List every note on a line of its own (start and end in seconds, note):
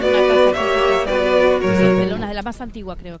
0.00 0.54 B3
0.00 0.53 F#4
0.00 0.54 B4
0.00 0.53 D5
0.53 1.07 A#3
0.53 1.08 G4
0.53 1.06 C#5
0.53 1.05 E5
1.05 1.61 B3
1.05 2.13 F#4
1.05 1.59 B4
1.05 1.58 D5
1.59 2.15 F#3
1.59 2.12 A#4
1.59 2.13 C#5